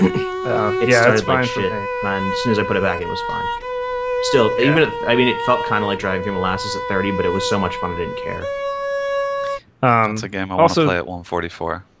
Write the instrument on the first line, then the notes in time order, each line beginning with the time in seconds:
violin
0.01 F#4
1.22 B4
3.00 A#4
3.61 B4
4.79 A#4
6.01 B4
8.40 C#5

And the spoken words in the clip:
Oh, It yeah, started it's fine like shit, and as soon as I put it back, it was fine. Still, Yeah. even if, I mean, it felt kind of like driving through molasses at 30, but it was so much fun I didn't care. Um, That's a game I want to play at 144.